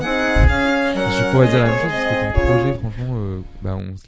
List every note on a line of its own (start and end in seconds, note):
0.00 0.48 C4
0.00 0.47 D#4
0.00 0.95 G#4
0.00 0.47 F#5
0.47 1.64 C#4
0.47 0.94 C#4
0.47 0.94 F5
0.94 1.40 F#3
0.94 1.39 A#4
0.94 1.41 F#5
1.39 2.32 G#3
1.39 2.79 G#4
1.39 1.65 D#5
1.65 1.77 C4
1.65 1.89 C#5
1.77 1.89 A#3
1.89 2.33 C4
1.89 2.34 D#5
2.32 2.78 C#3
2.32 2.80 F4
2.32 2.80 C#5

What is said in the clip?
Hein Je pourrais dire la même chose parce que ton projet, franchement, euh, bah, on se